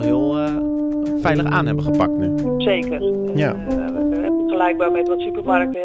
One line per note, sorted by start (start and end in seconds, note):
0.00 1.21 D4
1.23 1.84 D3
1.85 2.43 D4
2.43 2.99 B3
2.99 3.60 G3
3.66 3.95 C4
3.95 4.24 D4
4.24 4.84 E4
4.84 5.44 F4
5.45 5.74 C4